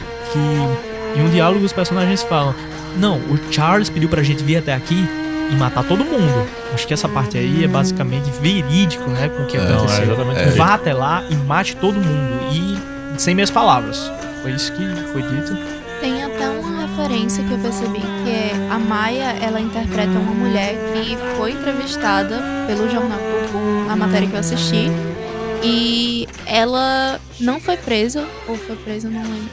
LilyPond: \new Staff \with { instrumentName = "cello" } { \time 4/4 \tempo 4 = 74 ais4 a4 ais4 dis4~ | dis2 dis'4 cis'8 b8 | ais8 gis8 fis4 b2~ | b2~ b8 c'4 cis'8~ |
cis'4. d'2 ais8 | a8 g2.~ g8~ | g8 fis8 g8 a8 b8 cis'8 d'8 cis'8 | b8 a8 gis8 fis8 e4 a4 | }